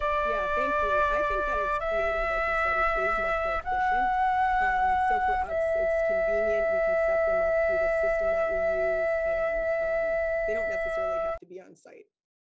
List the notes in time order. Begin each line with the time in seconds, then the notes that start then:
0.00 D5
1.80 E5
3.64 F#5
5.48 E5